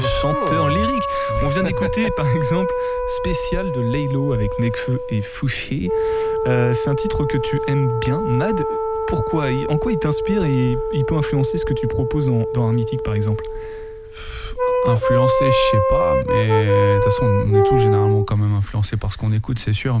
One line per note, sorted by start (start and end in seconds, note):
0.00 1.67 C#5
1.67 5.80 B4
5.80 14.55 A4
14.56 14.97 B4
15.00 16.24 C5
16.24 16.45 B4
16.45 16.65 A4
16.65 17.47 B4
17.47 18.30 G4